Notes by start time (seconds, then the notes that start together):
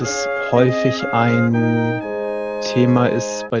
0.00 C#4 G#4 C#5 F5
0.53 C4 D#5
0.99 C#4 C#5 F5
1.26 C5
1.50 D#4 A#4 G5
2.00 G#3 C5 G#5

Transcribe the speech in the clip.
es häufig ein Thema ist, bei